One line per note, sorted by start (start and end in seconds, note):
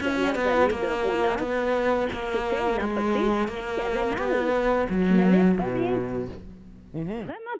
0.00 0.35 C#4
0.35 0.69 B3
0.70 1.38 A#3
1.38 2.08 B3
2.12 2.81 A#3
2.81 3.48 G#3
3.48 4.17 A#3
4.17 4.87 B3
4.89 5.58 F#3
5.58 6.28 B2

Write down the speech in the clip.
dernières années de Rona, c'était une entreprise qui avait mal, qui n'allait pas bien. Vraiment